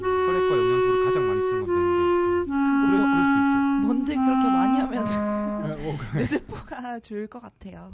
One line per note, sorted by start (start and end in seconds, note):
0.00 1.64 F#4
1.64 2.45 F4
2.45 4.10 C#4
4.10 4.91 C4
4.91 5.73 G#3